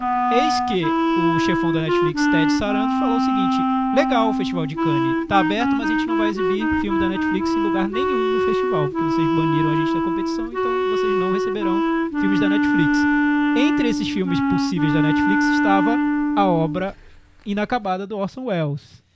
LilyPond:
\new Staff \with { instrumentName = "clarinet" } { \time 4/4 \tempo 4 = 114 b4. e'2 f'8 | d'4 c'2.~ | c'4 e'4 dis'8 cis'8 dis'8 e'8 | fis'8 dis'8 e'8 dis'8 e'4 fis'4~ |
fis'4 e'2. | fis'2 e'4 d'4~ | d'2. cis'4 | d'1 | }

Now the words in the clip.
Eis que o chefão da Netflix, Ted Sarandos, falou o seguinte: legal o Festival de Cannes, tá aberto, mas a gente não vai exibir filme da Netflix em lugar nenhum no festival, porque vocês baniram a gente da competição, então vocês não receberão filmes da Netflix. Entre esses filmes possíveis da Netflix estava a obra inacabada do Orson Welles.